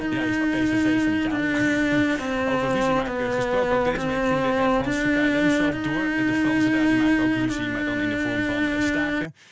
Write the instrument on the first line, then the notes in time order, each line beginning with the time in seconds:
cello
0.00 D#4
1.30 D4
2.18 C4
3.06 B3
3.96 C4
4.84 D4
5.72 D#4
7.48 D4